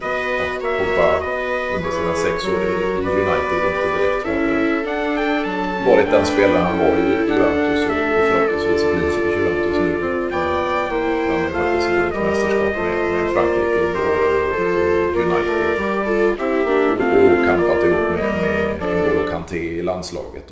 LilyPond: <<
  \new Staff \with { instrumentName = "trumpet" } { \time 4/4 \tempo 4 = 99 dis''4 e''4 dis''4 cis''4~ | cis''4 d''2 e''4 | fis''8 g''8 a''4 g''2 | fis''4 e''4 d''2~ |
d''4 g''2 f''4 | dis''2 d''4 c''4~ | c''4 d''2 e''4 | f''4 d''4 dis''4 d''4 | }
  \new Staff \with { instrumentName = "viola" } { \time 4/4 b'4 cis''4 b'2 | ais'4 b'2 a'4~ | a'2 b'4 a'4~ | a'1~ |
a'4 d''4 c''2 | ais'4 c''4. ais'4. | a'4 ais'4. a'8 g'4 | f'2 ais'4 a'4 | }
  \new Staff \with { instrumentName = "viola" } { \time 4/4 fis'2. gis'4 | fis'2 g'4 e'4 | d'4. cis'8 d'4 e'4~ | e'8 d'4 cis'8 f'2~ |
f'2 e'4 f'4 | g'4 f'2 g'4 | f'2 g'8 f'8 e'8 d'8 | c'4 ais2 d'4 | }
  \new Staff \with { instrumentName = "bassoon" } { \time 4/4 b4 ais4 b4 e4 | fis4 b2 cis'4 | d'4 fis4 a8 b8 cis'4 | d'4 a4 d2 |
d'8 c'8 b4 ais4 a4 | g4 a4 ais4 dis4 | f4 ais8 a8 g4 c'8 ais8 | a4 ais8 a8 g4 f4 | }
>>